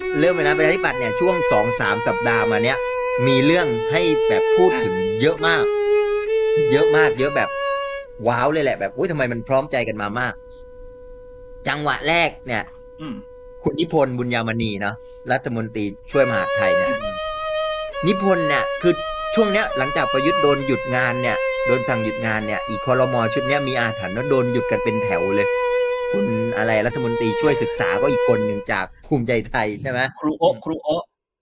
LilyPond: \new Staff \with { instrumentName = "violin" } { \time 4/4 \tempo 4 = 67 fis'4 b'4 ais'4 b'4 | a'2 gis'4 a'4 | cis''4 b'2.~ | b'1~ |
b'2 cis''4 dis''4 | cis''4 dis''4 cis''4 c''4~ | c''4 cis''2 b'4~ | b'2 ais'4 b'4 | }